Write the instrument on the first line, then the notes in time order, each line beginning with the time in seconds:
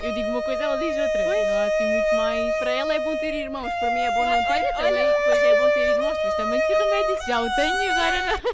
violin
0.00 D#5
3.63 F5
4.82 D5
6.00 D#5
7.20 F#5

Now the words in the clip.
Eu digo uma coisa, ela diz outra. Pois. Não há assim muito mais. para ela é bom ter irmãos, para mim é bom não ter olha, também. olha, pois é bom ter irmãos, mas também que remédio, se já o tenho agora não.